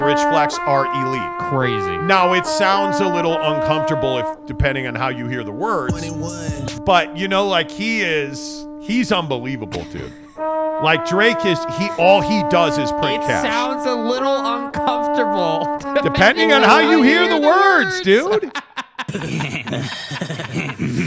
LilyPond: \new Staff \with { instrumentName = "trombone" } { \time 4/4 \tempo 4 = 110 d'4 f'2 g'4 | f'8 dis'8 d'4 dis'2 | d'1~ | d'1~ |
d'2. dis'4 | e'2 d'2~ | d'2 cis'4 d'4~ | d'4 cis'4 a2 | }